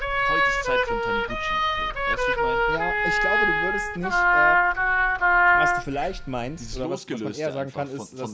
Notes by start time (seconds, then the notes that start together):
0.00 C#5
0.64 B4
0.86 A#4
1.28 D#5
1.95 C#5
2.17 B4
2.36 A#4
2.78 G#4
4.02 F#4
4.09 F4
4.75 F#4
5.19 F4